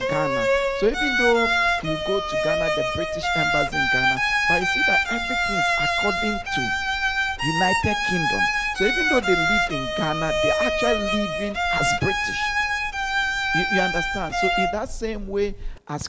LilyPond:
\new Staff \with { instrumentName = "violin" } { \time 4/4 \tempo 4 = 130 cis''2 fis''4 f''4 | dis''2. f''4 | g''4 gis''4 g''4 f''4~ | f''2 g''2 |
ais''4 gis''2 fis''4 | f''4 dis''2.~ | dis''4 f''4 gis''2 | g''2. f''4 | }